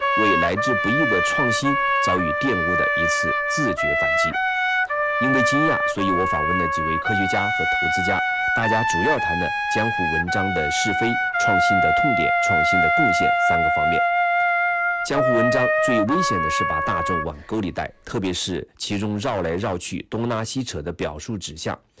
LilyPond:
\new Staff \with { instrumentName = "trumpet" } { \time 4/4 \tempo 4 = 111 cis''4 d''2 cis''4 | d''2. e''4 | fis''4 d''2 cis''4~ | cis''4 fis''2. |
a''4 gis''2 fis''4~ | fis''4 f''2.~ | f''1 | dis''4.~ dis''16 cis''2~ cis''16 | }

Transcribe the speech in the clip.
为来之不易的创新遭遇玷污的一次自觉反击。因为惊讶，所以我访问了几位科学家和投资家，大家主要谈了江湖文章的是非、创新的痛点、创新的贡献三个方面。江湖文章最危险的是把大众往沟里带，特别是其中绕来绕去、东拉西扯的表述指向，